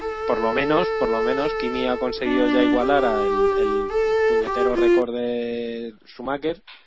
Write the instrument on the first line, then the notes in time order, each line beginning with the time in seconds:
viola
0.00 A4
2.25 D4
2.80 G4
3.89 A4
4.45 G4
4.75 F4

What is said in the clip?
por lo menos, por lo menos, Kimi ha conseguido ya igualar al el puñetero récord de Schumacher